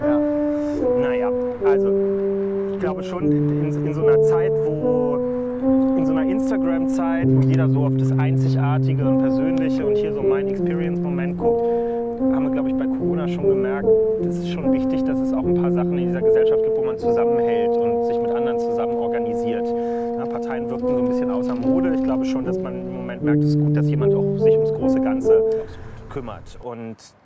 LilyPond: \new Staff \with { instrumentName = "tuba" } { \time 4/4 \tempo 4 = 75 d'4 b4 g4. fis8 | d4 a4 b4 c'4~ | c'4 c2~ c16 c'8.~ | c'16 gis8 g8 f4 ais4 c'8.~ |
c'16 f8 g8 a8 f8 c'4 f8.~ | f16 a4 ais2~ ais8.~ | ais2 b4 c'4 | fis4 d4 g8 a8 c'8 a8 | }